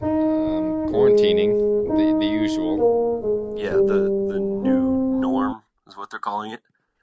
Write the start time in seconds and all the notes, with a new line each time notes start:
0.01 D#4
0.91 G#3
1.88 D#4
2.77 A#3
3.22 G#3
3.70 G3
4.62 C4